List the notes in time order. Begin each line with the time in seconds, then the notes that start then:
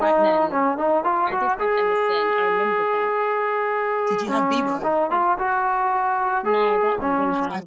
0.00 D#4
0.51 C#4
0.77 D#4
1.03 F4
1.31 F#4
1.59 G#4
4.27 C#4
4.83 D#4
5.10 F4
5.38 F#4
6.44 G#4
7.00 C#4